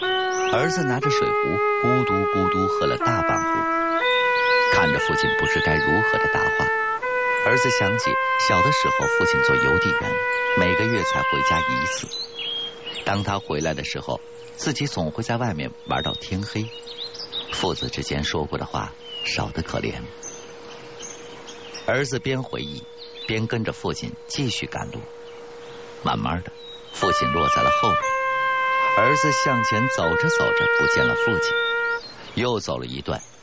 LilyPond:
\new Staff \with { instrumentName = "trumpet" } { \time 4/4 \tempo 4 = 60 fis'4 gis'2 e'4 | b'4 a'2 b'4 | c''4 ais'4 b'4 c''4 | ais'1~ |
ais'1~ | ais'1~ | ais'2. d''4 | c''2 ais'2 | }